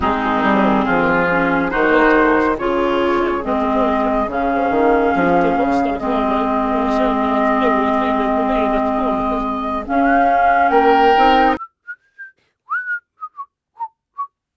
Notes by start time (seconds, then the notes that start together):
0.00 G#3 C4 D#4 G#4
0.42 G3
0.85 F3 F4
1.29 C#4
1.69 D#3 D#4 F#4 C5
2.56 C#3 F4 G#4 C#5
3.42 G#3 C4 D#5
4.27 C#3 C#4 F5
4.70 D#3
5.15 F3
5.57 C#3
5.97 G#3 C4 D#5
9.85 C#4 F5
10.68 A#3 A#4 G5
11.15 C4 D#4